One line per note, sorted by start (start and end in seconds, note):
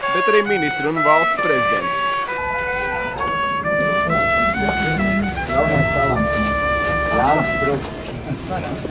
0.01 0.45 C#5
0.45 0.90 F#5
0.95 1.37 E5
1.37 1.81 D5
1.81 2.26 C#5
2.27 3.17 B4
3.17 3.63 C#5
3.63 4.09 D5
4.09 4.53 E5
4.53 4.98 F#5
4.98 5.21 E5
5.22 5.33 F#5
5.35 5.46 G5
5.48 6.15 E5
6.15 7.25 D5
7.25 7.71 E5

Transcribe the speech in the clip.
bet arī ministri un valsts prezidenti. Galvenais talants mums. Jānis Sprukts.